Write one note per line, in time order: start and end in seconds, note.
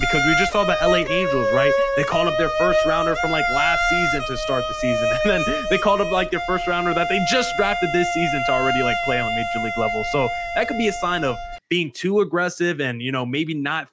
0.00 0.51 F5
0.52 1.04 D#5
1.06 2.11 C#5
2.11 3.15 D#5
3.15 4.19 F5
4.19 6.29 D#5
6.33 11.58 F5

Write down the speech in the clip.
Because we just saw the LA Angels, right? They called up their first rounder from like last season to start the season. And then they called up like their first rounder that they just drafted this season to already like play on a major league level. So that could be a sign of being too aggressive and you know maybe not